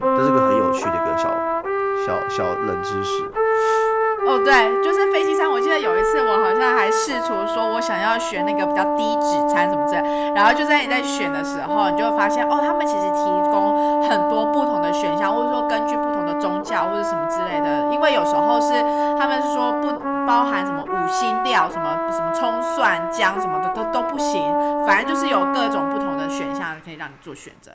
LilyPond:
\new Staff \with { instrumentName = "trombone" } { \time 4/4 \tempo 4 = 72 c'4 e'4 g'2 | a'4 g'2 a'4~ | a'8 e'4. d'2~ | d'4 cis'4 d'2~ |
d'1 | e'4 d'2. | cis'4 fis'4 e'2 | fis'8 e'8 d'4 cis'2 | }